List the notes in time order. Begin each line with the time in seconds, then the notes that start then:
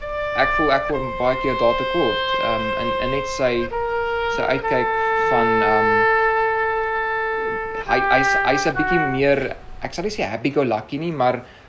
0.00 D5
0.93 C5
3.70 A#4
4.62 A4
7.86 G4
8.74 F#4